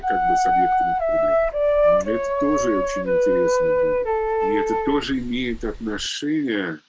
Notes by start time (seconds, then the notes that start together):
0.00 F#5
0.99 E5
1.52 D5
2.04 C#5
3.05 B4
4.04 A4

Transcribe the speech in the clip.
как бы с объектами потребления. Это тоже очень интересно будет. И это тоже имеет отношение